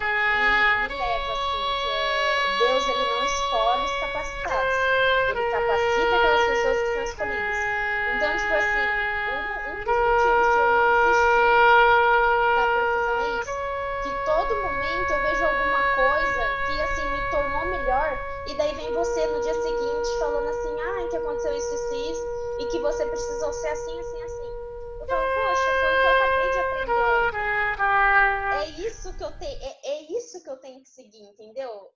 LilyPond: \new Staff \with { instrumentName = "oboe" } { \time 4/4 \tempo 4 = 67 gis'4 cis''2.~ | cis''4 c''4 ais'2 | gis'2. ais'4~ | ais'2. cis''4~ |
cis''1~ | cis''4 ais'2.~ | ais'1 | c''2 ais'8 gis'8 g'4 | }